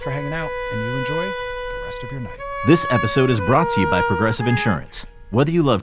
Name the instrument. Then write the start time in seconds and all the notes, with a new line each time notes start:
oboe
0.00 B4
2.38 C#5
3.38 B4
3.55 A#4
4.38 G#4